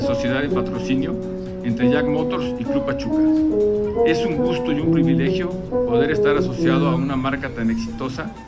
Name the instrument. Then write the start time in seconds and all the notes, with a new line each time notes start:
tuba
0.00 C#4
0.49 F#3
1.79 B3
2.65 C#4
3.09 D#4
3.50 G#3
3.95 A#3
4.37 B3
4.83 E3
5.24 F#3
5.71 B3
5.89 A#3
6.11 G#3
6.37 F#3
6.57 E3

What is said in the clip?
sociedad de patrocinio entre Jack Motors y Club Pachuca. Es un gusto y un privilegio poder estar asociado a una marca tan exitosa,